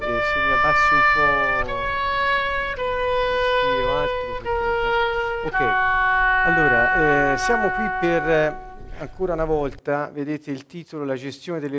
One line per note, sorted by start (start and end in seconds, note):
0.00 1.64 D5
1.67 2.76 C#5
2.77 4.40 B4
4.44 5.51 A#4
5.51 8.79 F#4